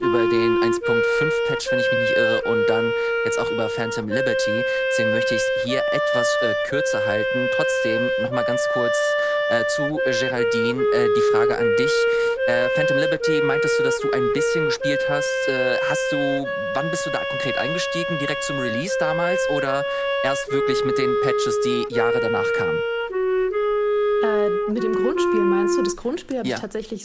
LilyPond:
\new Staff \with { instrumentName = "clarinet" } { \time 4/4 \tempo 4 = 74 f'4 ais'4 c''4 ais'4~ | ais'4 c''2 d''4~ | d''16 c''2 d''4.~ d''16~ | d''16 c''8 ais'8 gis'4 ais'4 c''8.~ |
c''16 ais'4 gis'8 ais'8 c''4.~ c''16~ | c''16 cis''2. c''8.~ | c''16 cis''4 gis'4.~ gis'16 ais'4~ | ais'8 fis'8 gis'4. fis'8 f'4 | }